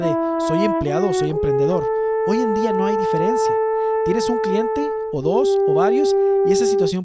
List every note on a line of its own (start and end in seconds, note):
0.00 0.86 E4
0.86 1.29 F#4
1.31 1.71 G#4
1.71 5.19 A4
5.21 6.95 G4